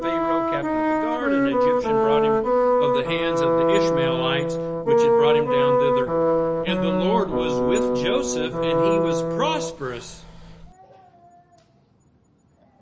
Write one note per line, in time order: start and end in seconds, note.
0.00 0.61 E4
0.61 1.20 D#4
1.20 1.50 C#4
1.50 1.81 B3
1.82 2.42 A3
2.42 3.03 B3
3.04 4.84 E3
4.84 5.44 A#3
5.44 6.04 B3
6.06 6.65 E3
6.65 7.26 F#3
7.28 8.50 B2
8.51 9.72 E3